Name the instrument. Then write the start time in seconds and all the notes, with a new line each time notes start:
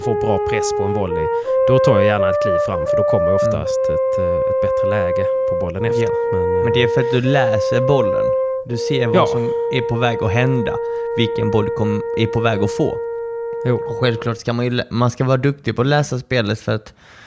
horn
0.00 G#4
1.07 A#4
1.45 C5
2.16 D5
2.71 C5
2.86 D5
3.61 C5
5.77 A#4
7.23 C5
8.69 A#4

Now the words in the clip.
får bra press på en volley. Då tar jag gärna ett kliv fram för då kommer oftast mm. ett, eh, ett bättre läge på bollen efter. Ja. Men, Men det är eh, för att du läser bollen. Du ser vad ja. som är på väg att hända. Vilken boll kom, är på väg att få. Jo. Och självklart ska man, ju, man ska vara duktig på att läsa spelet för att